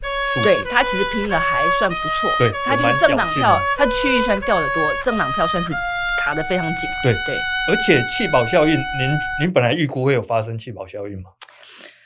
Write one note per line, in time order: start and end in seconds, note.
0.03 0.64 C#5
0.64 1.27 B4
1.29 1.89 C#5
1.89 2.52 D#5
2.52 3.15 C#5
3.17 3.47 D#5
3.47 3.77 C#5
3.77 4.40 B4
4.41 5.04 C#5
5.06 5.70 D#5
5.70 6.30 F5
6.30 9.46 F#5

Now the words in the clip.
对，他其实拼的还算不错，对，他就是政党票，他区域算掉的多，政党票算是卡的非常紧了。对对，对而且弃保效应，您您本来预估会有发生弃保效应吗？